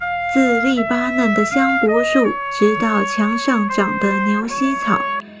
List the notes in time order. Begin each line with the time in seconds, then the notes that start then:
0.00 F5
0.76 E5
1.50 F5
1.88 D#5
2.24 C#5
3.69 C5
4.48 C#5